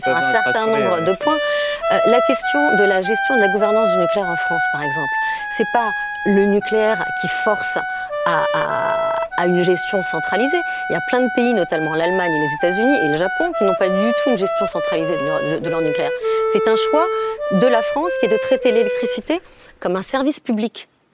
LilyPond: \new Staff \with { instrumentName = "clarinet" } { \time 4/4 \tempo 4 = 100 fis''4 e''4 d''4 e''4 | fis''4 g''4 e''4 fis''4 | a''4 gis''2 fis''4~ | fis''4. d''4 e''4 fis''8~ |
fis''2.~ fis''8 g''8 | a''4 g''4 fis''8 e''8 d''4 | e''8 d''8 cis''4 b'4 a'4~ | a'4 d''4 c''4 b'4 | }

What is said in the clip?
sur un certain nombre ouais, de points. Euh, la question de la gestion de la gouvernance du nucléaire en France, par exemple, c'est pas le nucléaire qui force à, à- à une gestion centralisée. Il y a plein de pays, notamment l'Allemagne et les États-Unis et le Japon, qui n'ont pas du tout une gestion centralisée de leur, de- de leur nucléaire. C'est un choix de la France qui est de traiter l'électricité comme un service public.